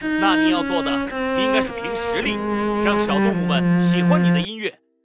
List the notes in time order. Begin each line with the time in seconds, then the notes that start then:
0.01 D#4
0.53 C#4
1.10 C4
1.66 A#3
2.25 G#3
3.08 G3
3.32 F3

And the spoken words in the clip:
那你要做的应该是凭实力，让小动物们喜欢你的音乐，